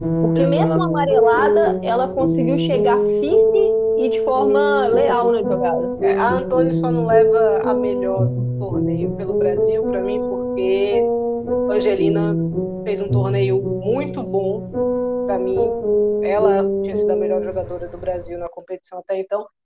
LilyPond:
\new Staff \with { instrumentName = "tuba" } { \time 4/4 \tempo 4 = 110 e2 a8 gis8 fis4 | e4 gis4 a2 | gis4 ais4 b4 g8 fis8 | e4 a4 b4 b,4 |
e8 fis8 gis8 a8 b2 | ais4 b4 e4 fis4 | b,4 fis2 b4~ | b8 ais8 gis4 g4 gis4 | }